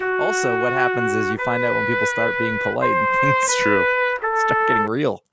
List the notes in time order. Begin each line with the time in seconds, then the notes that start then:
0.00 F#4
1.38 B4
2.81 C5
3.48 B4
4.22 A4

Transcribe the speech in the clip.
also what happens is you find out when people start being polite and things. It's true. Start getting real.